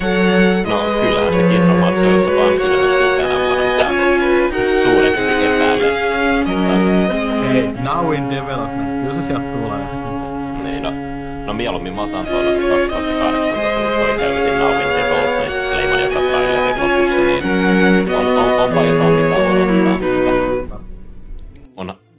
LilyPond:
<<
  \new Staff \with { instrumentName = "violin" } { \time 4/4 \tempo 4 = 93 fis''4 dis''4 cis''2 | fis''4 gis''2 fis''4~ | fis''4 f''4 dis''2 | f''1~ |
f''2. dis''8 cis''8 | dis''2 f''2 | fis''4 gis''2 fis''4 | dis''4 cis''2 b'4 | }
  \new Staff \with { instrumentName = "violin" } { \time 4/4 cis''4 b'2 ais'8 b'8 | cis''4 dis''4 cis''8 b'8 ais'4 | gis'2 ais'4 gis'4~ | gis'1~ |
gis'1~ | gis'4 c''4 cis''2~ | cis''4 dis''4 cis''8 b'8 ais'4 | fis'4 gis'4 fis'8 e'8 dis'4 | }
  \new Staff \with { instrumentName = "viola" } { \time 4/4 a'4 gis'2 fis'4~ | fis'2 f'4 fis'4 | dis'4 cis'2 c'4 | cis'1~ |
cis'2~ cis'8 dis'8 f'4 | dis'4 gis'2. | fis'2 f'4 cis'4 | b2 ais4 fis4 | }
  \new Staff \with { instrumentName = "cello" } { \time 4/4 fis4 gis4 f4 fis8 gis8 | ais4 b4 cis'4 dis'4 | c'4 cis'4 fis4 gis4 | cis1~ |
cis2. cis'4 | c'4 gis4 cis'4 b4 | ais4 b4 cis'4 fis4 | b4 e4 fis4 b,4 | }
>>